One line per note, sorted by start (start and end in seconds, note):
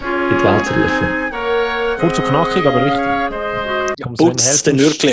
0.00 0.65 C#4
0.00 0.64 F4
0.00 1.32 G#4
0.00 0.66 C#5
0.64 1.30 C4
0.64 1.30 D#4
0.64 1.30 G#5
1.30 1.97 A#3
1.30 1.96 A#4
1.30 1.98 C#5
1.30 2.62 F#5
1.96 2.63 C4
1.96 3.61 G#4
1.96 2.97 D#5
2.63 3.29 C#4
2.63 3.30 F5
2.97 3.30 C#5
3.29 3.95 G#3
3.29 3.95 C5
3.29 3.95 D#5
3.64 3.95 F#4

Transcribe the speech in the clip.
in die Welt zu rufen. Kurz und knackig, aber richtig. Ja, putzt denn wirklich?